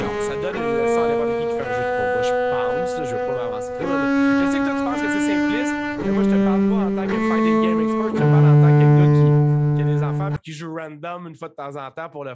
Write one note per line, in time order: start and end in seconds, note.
0.00 0.55 G#3
0.55 1.63 A#3
1.63 3.81 B3
3.82 4.90 C#4
4.90 5.99 D4
6.01 7.11 G3
7.11 8.18 A3
8.18 10.36 D3